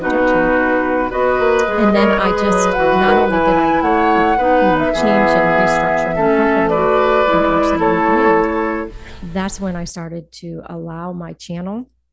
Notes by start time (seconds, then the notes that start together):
0.00 B2 D#4 F#4 B4
1.10 B3 F#4 B4 D#5
1.39 A#3
1.67 G#3 G#4
1.93 G3 A#4 C#5
2.19 G#3 G#4 B4
2.49 F#3
2.72 E3 F#4 F#5
3.04 D#3
3.27 E3 E4 G#5
3.81 A3 C#5 F#5
4.37 B3 D#4 B4
4.78 E5
4.93 E3 B3 G#4
6.15 A3 C#4 A4
6.69 F#4 B4 D5
7.25 G#3 E4
7.78 A3 A4 C#5